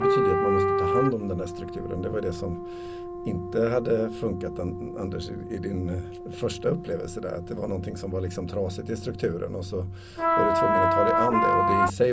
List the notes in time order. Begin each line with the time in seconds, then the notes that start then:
0.00 G4
1.12 F4
10.17 E4
11.33 F4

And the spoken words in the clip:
betyder att man måste ta hand om den där strukturen. Det var det som inte hade funkat Anders i din eh, första upplevelse där. Att det var någonting som var liksom trasigt i strukturen och så var du tvungen att ta dig an det och det i sig